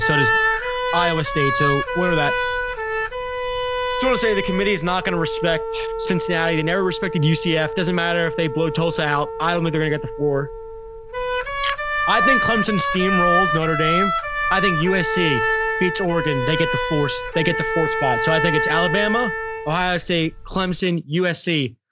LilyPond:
\new Staff \with { instrumentName = "oboe" } { \time 4/4 \tempo 4 = 97 a'4 b'4 cis''4 b'4~ | b'8 a'8 b'2. | a'1~ | a'1~ |
a'2 b'8 cis''8 d''4~ | d''8 cis''8 d''4 e''4 d''4 | a'2 b'2 | a'1 | }